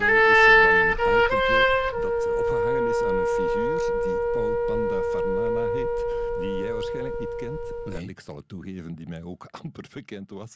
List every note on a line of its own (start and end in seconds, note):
0.00 0.95 A4
0.98 1.29 A#4
1.29 1.92 C5
1.92 7.97 A#4